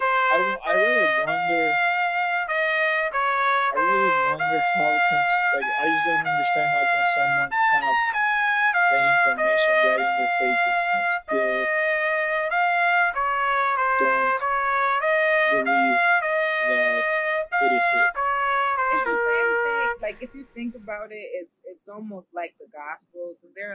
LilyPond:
\new Staff \with { instrumentName = "trumpet" } { \time 4/4 \tempo 4 = 96 c''4 dis''4 f''2 | dis''4 cis''4 c''4 f''4~ | f''4 gis''4 f''2 | a''8 ais''8 gis''4 f''4 dis''4 |
f''2 dis''2 | f''4 cis''4 c''4 cis''4 | dis''4 f''4 dis''2 | f''4 cis''4 c''8 ais'4. | }